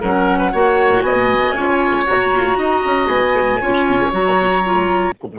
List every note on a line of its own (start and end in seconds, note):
0.00 0.53 F#3
0.00 0.53 C#4
0.00 0.38 A#4
0.00 1.01 F#5
0.38 0.51 B4
0.52 1.02 A#3
0.52 1.55 F#4
0.52 1.03 C#5
1.01 1.53 B3
1.01 1.55 D#5
1.01 2.03 G#5
1.53 2.04 C#4
1.53 2.06 F4
1.53 2.57 C#5
2.05 2.31 F#4
2.05 3.60 F#4
2.05 3.08 A#5
2.34 2.57 F4
2.57 2.83 D#4
2.57 3.60 D#5
2.85 3.07 C#4
3.07 3.58 B3
3.07 4.10 G#5
3.60 4.12 C#4
3.60 4.10 F4
3.60 5.12 C#5
4.10 5.12 F#3
4.10 4.61 F#4
4.10 5.12 A#5
4.64 5.12 F4